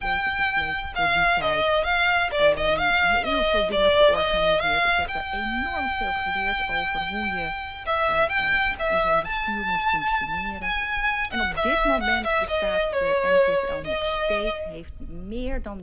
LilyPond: \new Staff \with { instrumentName = "violin" } { \time 4/4 \tempo 4 = 130 g''2 f''4 dis''4 | f''4 d''8 dis''8 f''4 dis''4 | d''4 dis''4 f''4 g''4~ | g''1~ |
g''4 e''4 g''4 e''4 | a''2. gis''4~ | gis''8 fis''8 e''4 fis''8 e''8 dis''4 | cis''2 dis''2 | }